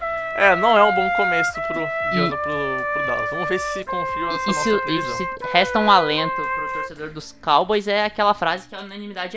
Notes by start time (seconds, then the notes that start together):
0.00 E5
0.76 F5
1.53 E5
2.30 D5
3.87 C5
5.40 B4
6.15 C5